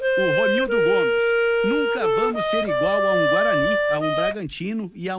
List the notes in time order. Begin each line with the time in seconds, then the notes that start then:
0.00 C5
0.68 A#4
1.99 A4
2.33 D#5
2.66 D5
3.99 D#5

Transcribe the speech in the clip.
O Romildo Gomes, nunca vamos ser igual a um Guarani, a um Bragantino e a